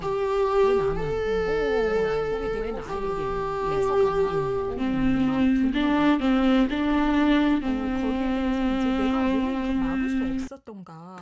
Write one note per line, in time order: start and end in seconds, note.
0.02 0.95 G4
0.95 2.86 A4
2.88 4.77 G4
4.77 5.72 C4
5.74 6.19 D4
6.19 6.67 C4
6.69 7.61 D4
7.61 10.47 C4